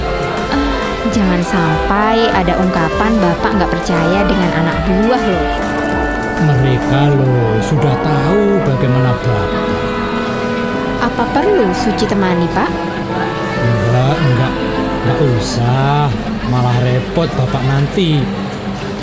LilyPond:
<<
  \new Staff \with { instrumentName = "flute" } { \time 4/4 \tempo 4 = 124 f''4 e''2 g''4 | f''4 e''4 d''4 c''4 | d''4 e''4. f''4 fis''8~ | fis''2. g''4 |
fis''4 e''4 dis''4 e''4~ | e''2. fis''4~ | fis''4 gis''2 cis''4 | d''4 b'4 c''4 b'4 | }
  \new Staff \with { instrumentName = "oboe" } { \time 4/4 c''2. b'4 | a'4 g'8 c''4 b'8 a'8 g'8 | f'4 ais'4 a'2~ | a'2. b'4 |
cis''2 b'2~ | b'1~ | b'2. a'4~ | a'4 b'4. a'4 gis'8 | }
  \new Staff \with { instrumentName = "clarinet" } { \time 4/4 a'2. g'4 | c'8 d'8 e'16 f'16 g'4 f'8 e'4 | d'2 cis'4 d'4~ | d'1 |
cis'2 fis'4 gis'4~ | gis'2. dis'4~ | dis'4 e'2. | fis'4 e'2. | }
  \new Staff \with { instrumentName = "bassoon" } { \time 4/4 f4 a8 b8 c'8 d'8 e'4 | a8 b8 c'4 g4 a4 | ais8 a8 g4 a4 d4~ | d2 d'4 b4 |
ais2 b4 e4~ | e2 gis4 b4~ | b4 e2 a8 gis8 | fis4 gis4 a4 e4 | }
>>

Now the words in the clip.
Ah, jangan sampai ada ungkapan Bapak nggak percaya dengan anak buah loh. Mereka loh sudah tahu bagaimana bapak. Apa perlu Suci temani, Pak? Enggak, enggak, enggak usah. Malah repot bapak nanti.